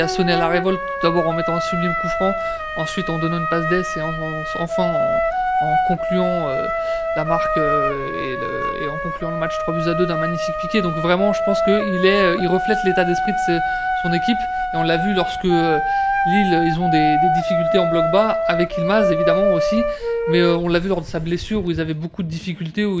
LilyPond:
\new Staff \with { instrumentName = "flute" } { \time 4/4 \tempo 4 = 93 fis'4 cis''4 e''2 | dis''2.~ dis''16 e''8.~ | e''16 fis''4 e''2 dis''8.~ | dis''16 cis''2 dis''4.~ dis''16~ |
dis''4~ dis''16 e''4 cis''4 fis''8.~ | fis''1 | g''2 fis''4 e''4~ | e''4 d''2 ais'4 | }